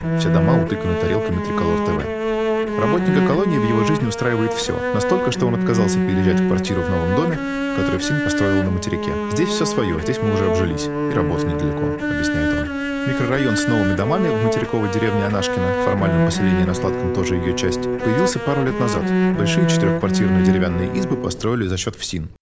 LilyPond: \new Staff \with { instrumentName = "cello" } { \time 4/4 \tempo 4 = 90 e4 a4 gis4 a4 | gis8 fis8 gis4 ais4 b4 | fis2 b4 cis'4 | d'4 gis2 a4 |
d2 d'4 cis'4 | d'4 a4 ais4 b4 | e8 fis8 b,2 b8 ais8 | gis8 fis8 e4 fis4 b,4 | }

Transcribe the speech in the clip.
Все дома утыканы тарелками Триколор ТВ. Работника колонии в его жизни устраивает все. Настолько, что он отказался переезжать в квартиру в новом доме, который ФСИН построил на материке. «Здесь все свое, здесь мы уже обжились. И работа недалеко»,— объясняет он. Микрорайон с новыми домами в материковой деревне Анашкина, формальном поселении на Сладком тоже ее часть, появился пару лет назад. Большие четырехквартирные деревянные избы построили за счет ФСИН.